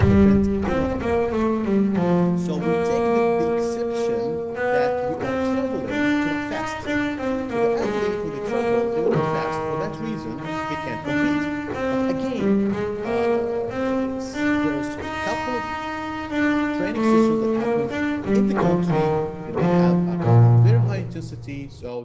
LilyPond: \new Staff \with { instrumentName = "double bass" } { \time 4/4 \tempo 4 = 92 g4 c'8 ais8 a8 g8 f4 | ais2. b4 | c'4 d'4 dis'8 d'8 c'8 ais8 | gis4 ais4 dis2 |
dis'4 d'4 c'4 g8 gis8 | ais4 c'4 d'4 dis'4~ | dis'4 d'4 a4 ais8 d'8 | g8 f8 dis4 f4 ais,4 | }